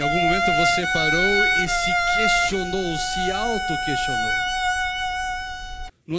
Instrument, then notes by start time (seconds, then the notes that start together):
violin
0.00 F5
0.82 F#5
1.66 F5
2.52 F#5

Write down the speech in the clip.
algum momento você parou e se questionou, se auto-questionou. No